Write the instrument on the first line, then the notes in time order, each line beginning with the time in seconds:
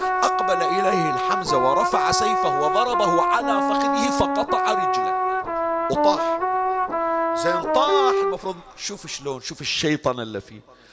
trombone
0.00 F#4
1.47 F4
1.91 F#4
2.92 F4
3.39 C#4
4.48 F#4
5.46 E4
5.93 D4
6.15 E4
6.40 F#4
6.90 E4
7.63 D#4
7.87 G4